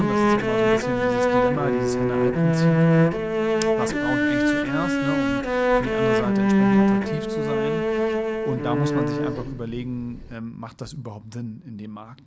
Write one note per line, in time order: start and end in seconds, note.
0.00 0.39 G#3
0.41 0.80 A3
0.80 1.55 B3
1.55 2.33 B2
2.34 3.11 E3
3.11 3.89 A3
3.92 4.66 D4
4.66 5.44 C#4
5.44 5.83 B3
5.84 6.23 A3
6.23 7.01 G3
7.03 8.57 A3
8.57 9.35 D3